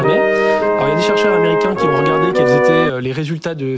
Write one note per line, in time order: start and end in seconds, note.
0.00 0.58 G3
0.00 1.75 D#4
0.00 0.59 A#4
0.00 0.61 D#5
0.59 1.75 G#3
0.59 1.74 G#4
0.59 1.74 C5
1.74 2.33 A#3
1.74 2.33 C#4
1.74 2.90 F#4
1.74 2.32 C#5
2.33 2.90 B3
2.33 2.90 D5